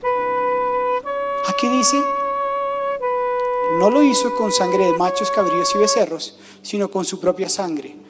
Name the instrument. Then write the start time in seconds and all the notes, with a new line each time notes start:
saxophone
0.02 B4
1.03 C#5
2.99 B4
5.01 C#5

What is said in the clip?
Aquí dice, no lo hizo con sangre de machos, cabríos y becerros, sino con su propia sangre,